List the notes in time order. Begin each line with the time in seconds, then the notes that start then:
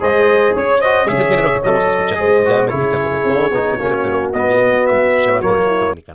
0.00 G#3 G#4 C5 D#5
0.54 C#4 C#5
0.80 F#4 C5 D#5
1.07 C#3 G#4 C#5 E5
1.63 F#3 A4 D#5
2.14 G#3 G#4 C5
2.45 F#4
2.68 C#3 E4 G#4 C#5
3.24 C#4
3.51 B3 D#4
3.77 A#3 C#4 F#4
4.32 B3 D#5
4.86 E5
5.41 F#3 A#3 C#5
5.66 E4